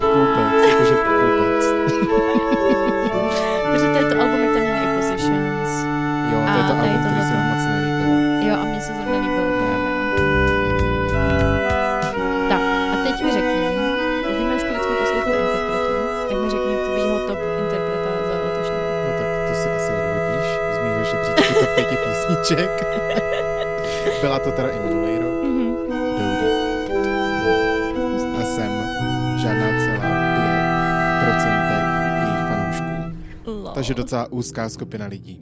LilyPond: <<
  \new Staff \with { instrumentName = "violin" } { \time 4/4 \tempo 4 = 58 a'4 b'4 cis''4 d''4 | e''4 fis''2.~ | fis''2~ fis''8. e''4 fis''16~ | fis''4.~ fis''16 e''2 dis''16~ |
dis''8. e''2.~ e''16~ | e''1~ | e''4 fis''4 g''4 fis''4~ | fis''4 e''2. | }
  \new Staff \with { instrumentName = "oboe" } { \time 4/4 e'2 a'2~ | a'1~ | a'8. b'2. ais'16~ | ais'8. b'4. ais'8 b'4~ b'16~ |
b'1~ | b'1~ | b'1~ | b'8 a'8 g'2. | }
  \new Staff \with { instrumentName = "clarinet" } { \time 4/4 cis'4 e'2 a8 d'8~ | d'8 cis'8 d'2.~ | d'2~ d'8. cis'8 b8 cis'16~ | cis'8. dis'8 cis'16 dis'16 e'8 fis'8 gis'4 fis'16~ |
fis'8. gis'2.~ gis'16~ | gis'1~ | gis'4 dis'4 e'2 | dis'4 b2. | }
  \new Staff \with { instrumentName = "tuba" } { \time 4/4 a4 gis4 a8 g8 fis8 d8 | a4 d2~ d8. d'16~ | d'8. b4 g2 fis16~ | fis8. b4 cis'4 b4~ b16~ |
b8. e2.~ e16~ | e1 | e'4 b8 a8 g8 a8 b4 | b,4 e2. | }
>>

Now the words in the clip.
vůbec, jakože vůbec. Protože to je to album, jak tam měla i Positions. Jo, to A je to album, který se mi moc nelíbilo. Jo, a mně se zrovna líbilo Hmm. právě, no. Tak, a teď mi řekni, víme už, kolik jsme poslouchali interpretům, tak mi řekni tvýho top interpreta za letošní rok. No tak to si asi odvodíš z mýho žebříčku to pěti písniček. Byla to teda i minulý rok. Mhm. Dodie. Dodie. Hmm. Hustý. A jsem žádná celá pět procentech jejich fanoušků. Lol. Takže docela úzká skupina lidí.